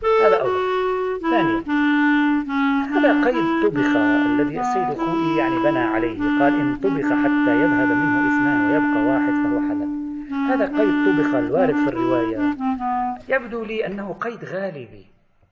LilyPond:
\new Staff \with { instrumentName = "clarinet" } { \time 4/4 \tempo 4 = 146 a'4 fis'2 e'4 | d'2 cis'4 d'4 | e'4 d'2 b4 | e'2. d'4~ |
d'8 cis'8 d'2.~ | d'1~ | d'4 cis'4 d'2 | c'8 d'8 e'4 d'8 c'8 b4 | }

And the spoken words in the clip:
هذا أولا. ثانيا هذا قيد طبخ الذي السيد الخوئي يعني بنى عليه. قال إن طبخ حتى يذهب منه إثنان ويبقى واحد فهو حلال. هذا قيد طبخ الوارد في الرواية. يبدو لي أنه قيد غالبي.